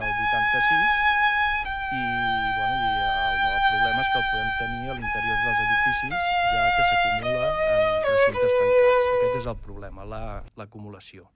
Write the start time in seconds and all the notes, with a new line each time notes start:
0.00 G#5
1.65 G5
5.01 G#5
6.10 F5
7.22 D#5
8.03 C#5
8.33 B4